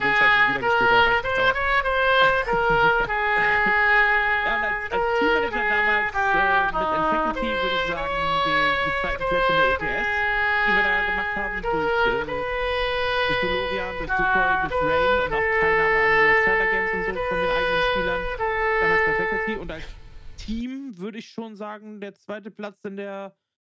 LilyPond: \new Staff \with { instrumentName = "oboe" } { \time 4/4 \tempo 4 = 98 gis'4 ais'4 c''8 cis''8 c''4 | ais'4 gis'2. | ais'4 gis'4 g'4 dis'4 | c''4 cis''2 c''4 |
gis'2. ais'4 | b'2. fis'4 | b'4 a'2. | b'2 a'2 | }